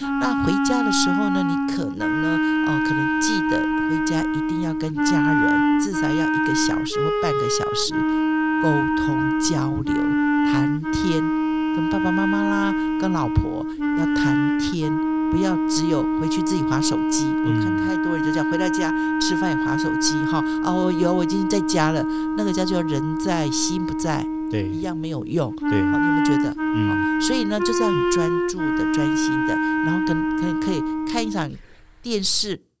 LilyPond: \new Staff \with { instrumentName = "clarinet" } { \time 4/4 \tempo 4 = 61 cis'2 dis'2~ | dis'4 d'4 dis'4 gis'4 | dis'2 d'4 dis'4~ | dis'2 d'4 dis'4~ |
dis'1~ | dis'1~ | dis'2 d'4 dis'4 | f'4 dis'2. | }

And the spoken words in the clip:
那回家的时候呢，你可能呢，哦、呃，可能记得回家一定要跟家人至少要一个小时或半个小时沟通交流谈天，跟爸爸妈妈啦，跟老婆要谈天。不要只有回去自己划手机，我看太多人就这样，回到家吃饭也划手机哈啊！我有我已经在家了，那个叫做人在心不在，对，一样没有用，对，好你有没有觉得？嗯，哦，所以呢，就是要很专注的、专心的，然后跟可以可以看一场电视